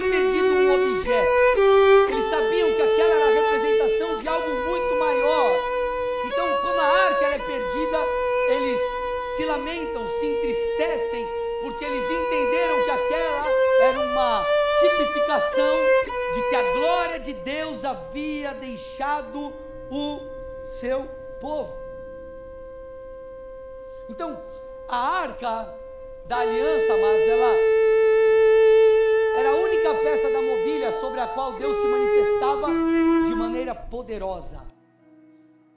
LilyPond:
\new Staff \with { instrumentName = "violin" } { \time 4/4 \tempo 4 = 57 fis'4 b'8 g'8 a'2 | b'2 cis''4 b'4~ | b'4~ b'16 ais'2 b'8.~ | b'8. c''8 d''4. c''8 b'8.~ |
b'16 c''2.~ c''8.~ | c''1~ | c''4 a'2.~ | a'2 gis'4 e'4 | }